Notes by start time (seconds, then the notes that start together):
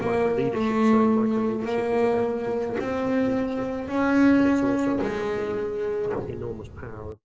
0.00 A#3
0.55 A3
1.65 A#3
2.79 C4
3.88 C#4
5.01 G#3